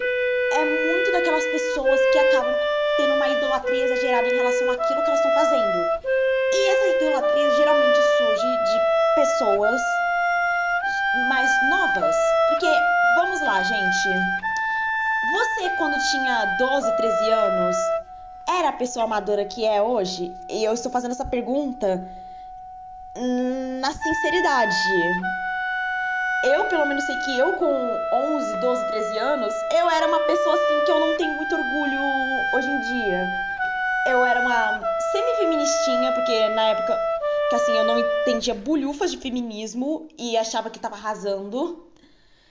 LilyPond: \new Staff \with { instrumentName = "clarinet" } { \time 4/4 \tempo 4 = 50 b'4. c''8 d''4 b'4 | e''4 c''4 d''4 e''4 | f''4 g''4 e''8 f''8 g''4 | a''4 g''4 e''4 fis''4~ |
fis''1 | a''4 fis''2 e''4~ | e''4 d''4 g''2 | fis''4 e''2 d''4 | }